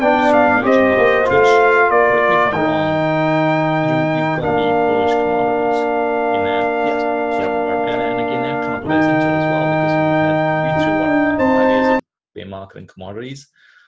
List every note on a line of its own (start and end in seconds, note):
0.00 0.62 B3
0.00 0.61 D4
0.00 0.63 D5
0.00 0.32 G5
0.32 0.64 F5
0.61 0.94 C4
0.61 1.25 G4
0.61 1.89 C5
0.61 1.28 D#5
0.97 1.29 A#3
1.25 1.90 A3
1.25 2.51 F4
1.25 1.90 F5
1.90 2.51 A#3
1.90 11.37 A#4
1.90 2.52 D5
2.51 4.41 D#3
2.51 4.40 D#4
2.51 4.41 G5
4.40 8.83 A#3
4.40 8.82 D4
4.40 8.85 F5
8.84 10.74 D#3
8.84 11.99 D#4
8.84 11.38 G5
10.76 11.06 D#4
11.06 11.37 D4
11.37 11.99 C4
11.37 11.99 C5
11.37 11.99 A5